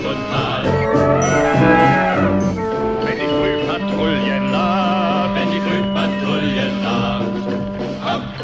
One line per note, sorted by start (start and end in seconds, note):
0.03 0.63 G#3
0.63 1.26 A3
1.29 1.56 D3
1.56 1.88 E3
1.91 2.21 F#3
2.21 2.53 G3
2.55 3.16 A3
3.16 3.78 D3
3.78 8.35 G3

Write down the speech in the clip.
und Tal. Wenn die Frühpatrouille naht, wenn die Frühpatrouille naht. Ab,